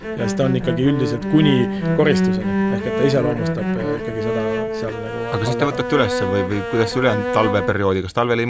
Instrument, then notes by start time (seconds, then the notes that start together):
cello
0.03 A3
0.19 G3
0.40 F#3
0.62 E3
0.83 D3
1.20 G3
1.80 E3
2.01 F#3
2.42 G3
2.79 A3
3.16 D3
3.38 E3
3.60 F#3
3.81 D3
3.97 A3
4.90 A#3
5.70 B3
6.51 A#3
6.91 B3